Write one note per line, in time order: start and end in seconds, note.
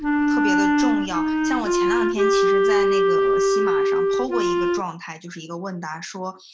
0.00 1.07 D4
1.08 1.62 D#4
1.63 2.15 F4
2.15 4.28 G4
4.28 4.81 F4